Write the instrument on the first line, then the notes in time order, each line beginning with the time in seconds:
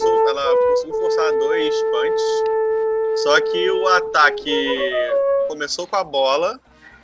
horn
0.00 A4
0.43 B4
0.89 A4
4.21 G#4
4.47 A#4
4.65 B4
4.77 C#5
4.91 D#5
5.08 C#5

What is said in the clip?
ela conseguiu forçar dois punts, só que o ataque começou com a bola,